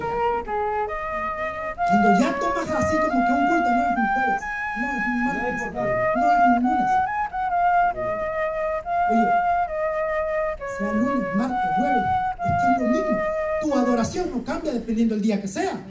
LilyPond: \new Staff \with { instrumentName = "flute" } { \time 4/4 \tempo 4 = 136 ais'4 gis'4 dis''2 | f''4 cis''4 dis''4 f''4~ | f''4 g''4 gis''2~ | gis''4 dis''4 f''4 fis''4 |
gis''8 fis''8 f''4 dis''2 | f''2 dis''2 | cis''2 fis''2 | f''4 dis''2 cis''4 | }